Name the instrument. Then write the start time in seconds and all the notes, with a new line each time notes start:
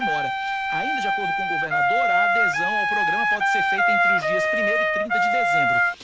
trumpet
0.00 G5
1.70 F5
2.53 G#5
3.39 G5
3.78 F5
4.21 D#5
5.09 F5